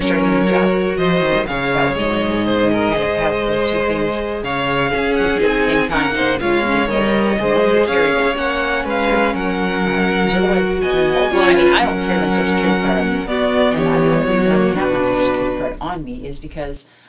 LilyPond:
<<
  \new Staff \with { instrumentName = "violin" } { \time 4/4 \tempo 4 = 122 cis''2 dis''4 f''4 | dis''1~ | dis''4 f''4. fis''8 gis''4 | fis''4 f''4 dis''2 |
f''4 fis''4 f''4 fis''4~ | fis''2 gis''2 | fis''2. d''4 | cis''2 b'2 | }
  \new Staff \with { instrumentName = "violin" } { \time 4/4 ais'2 c''4 cis''4~ | cis''4 c''8 ais'8 c''2~ | c''4 cis''4 gis'2 | ais'8 c''8 cis''2 c''4 |
cis''2 b'4 ais'4~ | ais'2 dis''4 cis''8 b'8 | ais'2. fis'4 | g'4 fis'2. | }
  \new Staff \with { instrumentName = "viola" } { \time 4/4 cis'4 fis'2 gis'4~ | gis'1~ | gis'2 cis'4 dis'4 | cis'8 dis'8 f'8 cis'8 ais'4 gis'4~ |
gis'4 cis'2.~ | cis'4 fis'2 f'4 | cis'2. b4~ | b4. ais8 d'2 | }
  \new Staff \with { instrumentName = "cello" } { \time 4/4 fis2 f8 dis8 cis4 | gis,2 gis2~ | gis4 cis4 cis'4 c'4 | ais4 gis4 g4 gis4 |
cis'4 ais4 gis4 fis4~ | fis2 b4 cis'4 | fis2. b4 | e4 fis4 b,2 | }
>>